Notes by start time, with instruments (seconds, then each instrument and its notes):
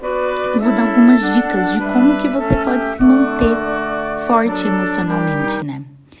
0.00 bassoon B3, clarinet F#4, oboe B4, flute D5
0.59 bassoon C#4, clarinet E4, oboe A4, flute E5
1.19 clarinet D4, bassoon D4, flute F#5
1.78 bassoon G3, oboe B4, flute E5
2.35 bassoon A3, clarinet C#4, oboe A4
2.66 oboe G4
2.98 bassoon D3, clarinet A3, oboe F#4, flute D5
4.43 bassoon F#3, clarinet D4, oboe A4
5.06 bassoon G3, oboe G4, flute A#4
5.33 clarinet D#4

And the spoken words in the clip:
eu vou dar algumas dicas de como que você pode se manter forte emocionalmente, né?